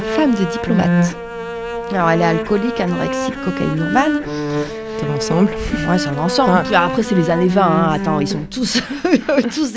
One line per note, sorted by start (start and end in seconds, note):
0.00 0.22 A3
0.22 0.66 A#3
0.66 1.10 F3
1.10 1.99 A#3
2.01 2.46 A3
2.46 2.88 A#3
2.88 3.33 C4
3.34 3.78 C#4
3.78 4.22 D4
4.24 4.67 D3
4.67 5.67 A3
5.69 6.13 D4
6.13 6.57 B3
6.57 7.01 C4
7.03 7.47 B3
7.47 7.89 F#3
7.89 8.34 G3